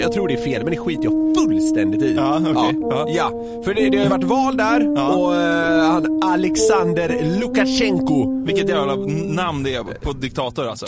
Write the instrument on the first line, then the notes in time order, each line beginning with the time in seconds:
tuba
0.00 A#3
0.93 D#4
2.81 A#3
3.78 C4
4.67 D4
5.64 D#4
6.56 A3
7.07 B3
7.51 C4
8.46 G3